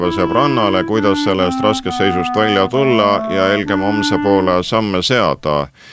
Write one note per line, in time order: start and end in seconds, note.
0.00 0.91 E4
0.92 1.35 D4
1.35 1.81 C4
1.83 2.70 B3
2.70 3.61 A3
3.64 4.55 D4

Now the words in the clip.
või sõbrannale, kuidas sellest raskest seisust välja tulla ja helgem homse poole samme seada